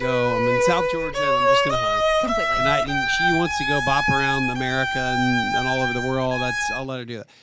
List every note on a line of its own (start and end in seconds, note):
0.00 1.12 B4
1.14 1.70 C#5
1.70 2.27 D#5
2.28 2.85 E5
2.87 3.44 G5
3.44 4.55 G#5
4.55 6.26 G5
6.30 6.85 G#5